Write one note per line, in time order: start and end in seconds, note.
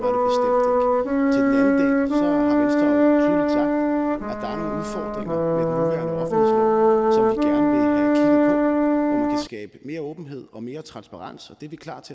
0.00 1.04 B3
1.04 2.09 C#4
2.09 4.19 D4
4.20 5.25 G#3
5.25 6.30 E3
6.30 7.34 A3
7.34 9.45 D4